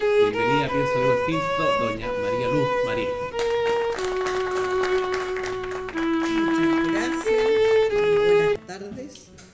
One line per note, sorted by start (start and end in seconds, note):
0.00 0.33 G#4
0.33 0.66 A#4
0.68 1.31 B4
1.31 1.97 C#5
2.01 3.31 B4
3.31 3.96 A#4
3.96 5.92 F#4
5.92 7.24 E4
7.24 7.90 A4
7.90 8.56 G#4